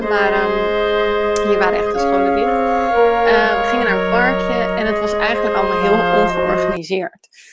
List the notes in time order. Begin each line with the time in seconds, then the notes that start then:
0.00 G#3 G#4 C5 D#5
1.93 C#4 C#5 F5
2.43 C4
2.90 A#3 A#4
3.41 G#3
3.86 F#3 D#5
4.83 G#3 G#4
5.32 C5
5.81 F3 F5
6.28 F#4 D#5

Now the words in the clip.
Maar ehm, hier waren echt de scholen dicht. Eh, we gingen naar een parkje en het was eigenlijk allemaal heel ongeorganiseerd.